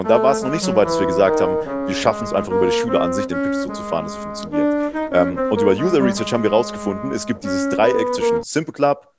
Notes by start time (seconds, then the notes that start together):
0.04 A3
0.41 G#3
0.61 F#3
0.82 E3
1.24 D#3
1.64 C#3
2.05 G#3
2.49 A#3
2.87 C4
3.29 C#4
3.67 G#3
4.50 D4
4.93 D#4
5.10 C#4
5.36 C4
5.54 A#3
5.77 G#3
5.98 G3
6.14 G#3
7.42 C#4
7.79 B3
8.19 A#3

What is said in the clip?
Und da war es noch nicht so weit, dass wir gesagt haben, wir schaffen es einfach über die Schüler an sich, den Pitch so zu fahren, dass es funktioniert. Ähm, und über User Research haben wir herausgefunden, es gibt dieses Dreieck zwischen Simple Club,